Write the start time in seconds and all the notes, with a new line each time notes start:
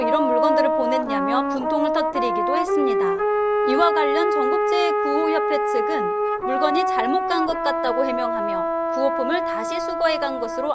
0.00 D#4
1.05 C#4
1.63 D#4
2.13 F4
2.67 G4
3.18 G#4
6.41 F#4
7.50 E4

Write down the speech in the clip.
이런 물건들을 보냈냐며 분통을 터뜨리기도 했습니다. 이와 관련 전국재해구호협회 측은 물건이 잘못 간것 같다고 해명하며 구호품을 다시 수거해 간 것으로